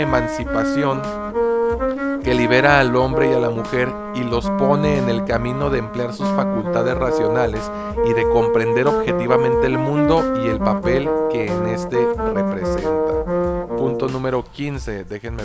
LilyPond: \new Staff \with { instrumentName = "bassoon" } { \time 4/4 \tempo 4 = 136 dis'4 cis'4 gis4 ais4 | c'8 cis'8 dis'2 dis4 | gis2 g2 | gis2 g4 f4 |
dis4 gis4 ais2 | a8 f8 ais4 dis'8 d'8 c'4 | g8 f8 dis4 f4 ais8 a8 | g8 f8 dis4 f4 ais,4 | }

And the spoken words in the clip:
emancipación que libera al hombre y a la mujer y los pone en el camino de emplear sus facultades racionales y de comprender objetivamente el mundo y el papel que en este representa. Punto número 15. Déjenme